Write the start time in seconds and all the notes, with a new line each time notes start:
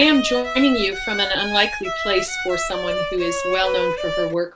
0.00 D#5
0.44 E5
0.91 F#5
1.38 G#5
1.83 E5
2.27 F#5
2.49 E5
2.72 D5
3.18 C#5
3.63 B4
3.97 D5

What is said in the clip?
am joining you from an unlikely place for someone who is well known for her work